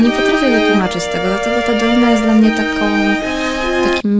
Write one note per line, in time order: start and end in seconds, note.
0.00 0.80 D#4
0.00 0.43 G4
0.00 0.81 D#5
0.00 0.82 G5
0.43 0.83 G#4
0.81 2.41 A#3
0.81 3.20 A#4
0.81 2.41 D5
0.81 2.42 F5
2.41 3.21 D#4
2.41 4.00 D#5
2.41 3.22 G5
3.20 4.00 C4
3.20 3.60 D#4
3.20 4.00 G#5
3.63 4.00 F4